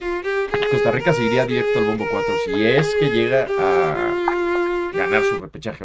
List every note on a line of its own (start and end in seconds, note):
0.00 0.23 F4
0.23 0.48 G4
0.50 0.99 G#4
0.99 1.48 A#4
1.48 1.97 G#4
1.98 2.47 A#4
2.47 3.45 G#4
3.47 3.95 G4
3.95 4.92 F4
4.92 5.40 G4